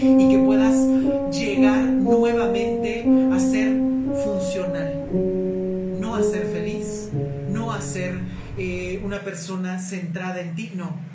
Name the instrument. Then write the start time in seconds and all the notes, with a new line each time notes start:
tuba
0.00 C4
1.04 C#4
1.54 C4
2.04 A#3
3.04 C4
4.06 C#4
5.12 F#3
6.12 G#3
7.12 C#3